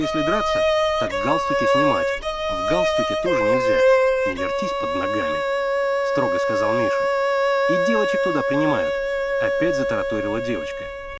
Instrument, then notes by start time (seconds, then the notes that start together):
violin
0.00 D#5
1.11 C#5
2.22 D#5
3.25 C5
4.36 C#5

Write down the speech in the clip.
если драться, так галстуки снимать. В галстуке тоже нельзя. Не вертись под ногами»,— строго сказал Миша. «И девочек туда принимают»,— опять затараторила девочка.